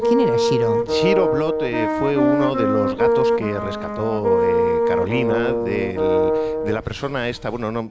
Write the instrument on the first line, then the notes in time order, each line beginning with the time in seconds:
bassoon
0.00 A#3
0.86 D#3
1.71 D#4
2.14 D4
2.52 C4
2.98 A#3
3.39 G#3
4.22 A#3
5.07 A#2
5.94 D#3